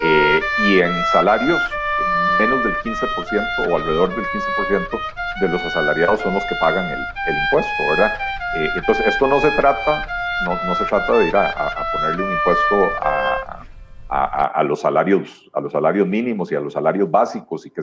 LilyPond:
\new Staff \with { instrumentName = "oboe" } { \time 4/4 \tempo 4 = 143 ais'4 d''4 e''4 f''4 | d''2~ d''8. dis''4 f''16~ | f''8. dis''4 cis''2 dis''16~ | dis''16 f''8 fis''2 f''4~ f''16~ |
f''4 g''4 gis''4. g''8 | f''4 g''4 gis''4 g''4 | f''4 e''4 f''8 a''8 g''8 f''8 | e''4 d''2 c''4 | }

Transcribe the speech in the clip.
Eh, y en salarios, menos del 15% o alrededor del 15% de los asalariados son los que pagan el, el impuesto, ¿verdad? entonces, esto no se trata, no, no se trata de ir a, a ponerle un impuesto a, a, a, los salarios, a los salarios mínimos y a los salarios básicos y qué